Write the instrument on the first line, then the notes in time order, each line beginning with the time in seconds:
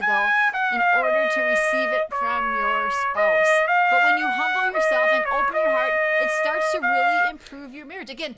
trumpet
0.00 G#5
0.53 F#5
0.78 F5
1.02 D#5
2.11 C#5
3.15 D#5
3.67 F5
4.18 F#5
4.73 D#5
5.25 C#5
5.53 D#5
6.81 F5